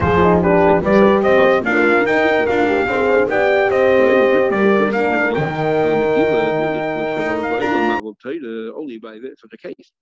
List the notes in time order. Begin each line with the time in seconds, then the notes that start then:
0.00 F3 F4 G#4 C5
0.22 D#4
0.40 D4 G4 B4
0.81 G3 G4 B4 D5
1.22 C4 C5 D#5
1.64 D4 F4 A#4 F5
2.05 D#4 G5
2.46 D4 F4 F5
2.67 G4
2.86 C4 G#4 C5
3.28 B3 G4 D5 G5
3.70 C4 C5 D#5
4.50 G3 A#4 D5
4.91 A#3 D4 F5
5.34 D#3 D#4 G5
7.17 D#4
7.42 F5
7.59 D4 F4 A#5